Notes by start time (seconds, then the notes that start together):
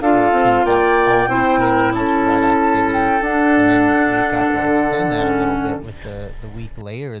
0.00 D4 F4 A4 F5
0.32 C4
0.64 A#3 D5 G5
1.27 C4 E4 C5
1.59 A#4
1.94 C#4 A4 A5
2.92 G5
3.21 D4 F#5
4.52 D3
5.16 C#4